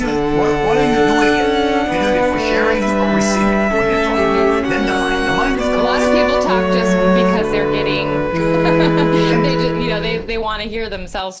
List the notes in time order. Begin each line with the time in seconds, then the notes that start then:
0.00 D3 D4 A4 F#5
0.95 D4
1.40 C#4
1.86 B3 B4
2.33 A3
2.77 G3 E5
3.69 A3 C#4 A4
4.16 G4
4.63 A#3 F#4 F#5
5.54 B3 D5
6.46 F#3 A3 C#5
7.38 D3 B4
8.31 E3 G#3 E4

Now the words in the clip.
your what what are you doing it? You're doing it for sharing or receiving when you talk. hmm Then the Mhm. mind. The mind is the a lot of people talk just because they're getting they just you know they they want to hear themselves